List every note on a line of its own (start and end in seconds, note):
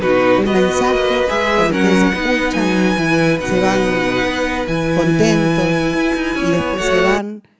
0.00 0.43 B2
0.00 0.43 D#4
0.00 0.43 F#4
0.00 0.42 B4
0.43 0.85 B3
0.43 1.27 F#4
0.43 1.70 B4
0.43 1.29 D#5
0.85 1.27 A#3
1.28 1.69 G#3
1.28 1.70 G#4
1.28 1.71 E5
1.69 2.12 F#3
1.69 2.12 C#4
1.69 2.12 A#4
1.69 2.52 F#5
2.13 2.54 B3
2.13 2.97 D#4
2.13 6.35 B4
2.52 2.96 F#3
2.52 3.37 G#5
2.97 3.39 E3
2.97 3.39 E4
3.40 4.23 B2
3.40 4.67 D#4
3.40 4.66 F#5
4.23 4.66 B3
4.67 5.93 E3
4.67 6.78 E4
4.67 6.77 G#5
5.93 6.14 E4
6.14 6.35 D#4
6.35 6.56 C#4
6.35 7.18 C#5
6.56 6.77 B3
6.77 7.18 A3
6.77 7.18 F#4
6.77 7.18 F#5